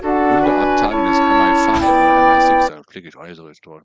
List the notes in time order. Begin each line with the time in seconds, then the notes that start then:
0.00 D4 F#4 A4 F#5
0.42 B4 G#5
0.88 C#4 E4 C#5 A5
1.79 B3 D5 G5